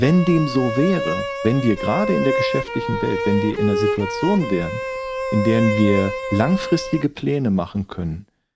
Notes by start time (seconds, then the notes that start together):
0.00 C#5
1.76 C5
2.65 A#4
3.55 G#4
3.99 A#4
4.39 C5